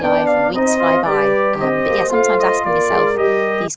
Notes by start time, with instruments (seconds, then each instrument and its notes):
0.00 tuba B3, trombone D4, horn D5, trumpet G5
0.26 trumpet F5
0.53 tuba C4, trombone D#4, horn C5, trumpet D#5
0.79 trombone F4
1.04 tuba G3, trombone G4, horn B4, trumpet D5
1.59 tuba C4, horn C5, trumpet D#5
1.87 tuba A#3
2.09 tuba A3, trombone F4, trumpet F5
2.39 trumpet D#5
2.64 tuba A#3, horn A#4, trumpet D5
2.89 tuba G#3
3.15 tuba G3, trombone G4, trumpet D#5